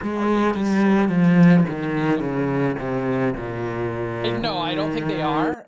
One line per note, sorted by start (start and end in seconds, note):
0.02 0.55 G#3
0.55 1.08 G3
1.08 1.64 F3
1.69 2.20 D#3
2.20 2.75 C#3
2.78 3.34 C3
3.36 4.41 A#2
4.41 5.53 D#3